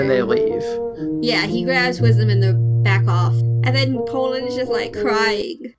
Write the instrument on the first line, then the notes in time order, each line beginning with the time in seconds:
tuba
0.00 G3
0.27 A3
0.50 A#3
0.97 D#3
1.48 F3
1.98 A#2
3.93 A#3
4.39 B3
4.67 A#3
4.94 G#3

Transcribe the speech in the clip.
then they leave. Yeah, he grabs wisdom and the back off. And then Pollun's just like crying.